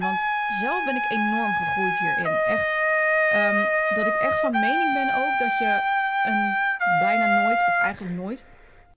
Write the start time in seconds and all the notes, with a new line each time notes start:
0.00 G#5
2.24 D#5
4.53 G5
6.79 F5